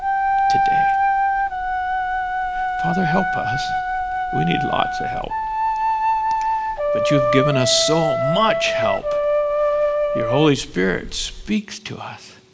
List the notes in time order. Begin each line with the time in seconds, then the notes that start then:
0.00 G5
1.49 F#5
5.28 A5
6.77 D5
7.51 E5
9.01 D5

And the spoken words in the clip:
today. Father, help us. We need lots of help. But you've given us so much help. Your Holy Spirit speaks to us